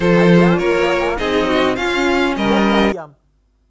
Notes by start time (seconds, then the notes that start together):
0.00 F3 F4 A4 C5
0.58 A#3 A#4 C#5
1.17 C4 D#4 G#4 D#5
1.47 F#4
1.75 C#4 F4 F5
2.36 G3 A#4 D#5